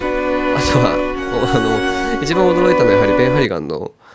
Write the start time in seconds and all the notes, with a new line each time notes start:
0.00 B3 D4 F#4 B4
1.14 A#3 C#4 F#5
2.30 B3 D4 B4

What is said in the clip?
あとはあの一番驚いたのはやはりベン・ハリガンの